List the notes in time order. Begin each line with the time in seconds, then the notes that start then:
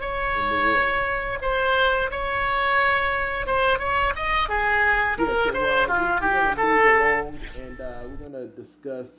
0.00 C#5
1.41 C5
2.10 C#5
3.46 C5
3.79 C#5
4.15 D#5
4.48 G#4
5.18 A#4
5.53 C5
5.88 F4
6.20 G4
6.56 A4